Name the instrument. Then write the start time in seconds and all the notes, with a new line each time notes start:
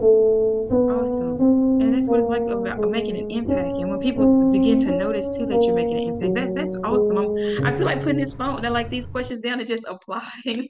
tuba
0.00 A3
0.70 B3
1.39 C4
2.08 A#3
2.76 G#3
3.47 C#4
4.17 C4
4.84 C#4
5.51 A#3
6.21 F#3
6.88 G#3
7.57 C#3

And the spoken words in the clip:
Awesome. And that's what it's like about making an impact. And when people begin to notice too that you're making an impact, that that's awesome. I'm, I feel like putting this phone, like these questions down and just applying.